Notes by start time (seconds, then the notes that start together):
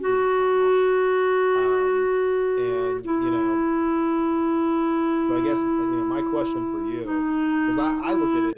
0.00 F#4
3.04 E4
7.04 D#4
8.02 E4